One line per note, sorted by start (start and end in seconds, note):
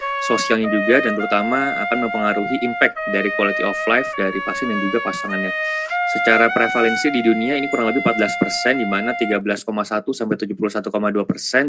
0.00 0.59 C#5
0.63 1.18 D#5
1.18 2.95 F5
2.95 4.12 D#5
4.12 5.28 C#5
5.28 5.87 D#5
5.89 6.48 F5
6.48 7.05 F#5
7.05 9.40 F5